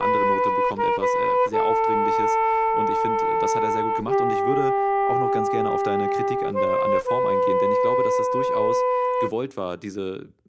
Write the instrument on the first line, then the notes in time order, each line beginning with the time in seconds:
saxophone
0.00 B4
0.76 A#4
0.99 B4
1.51 A4
4.05 G4
6.52 C5
7.04 B4